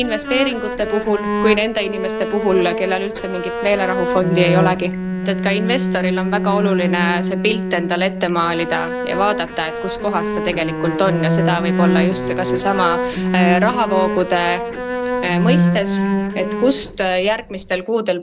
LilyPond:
\new Staff \with { instrumentName = "cello" } { \time 4/4 \tempo 4 = 114 d'8 cis'8 b8 a8 gis4 a4~ | a2 ais4 b4 | e4 fis2.~ | fis1 |
b2 ais4 gis4 | dis4 e4 fis4 b,4 | b4 fis4 gis4 ais4 | b4 f4 g4 gis4 | }